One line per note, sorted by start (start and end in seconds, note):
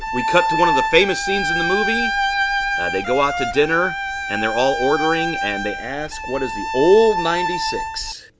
0.00 1.00 A5
1.00 3.04 G5
3.04 3.53 F5
3.53 6.07 G5
6.10 8.12 A5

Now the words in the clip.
We cut to one of the famous scenes in the movie. Uh, they go out to dinner, and they're all ordering, and they ask, What is the old 96?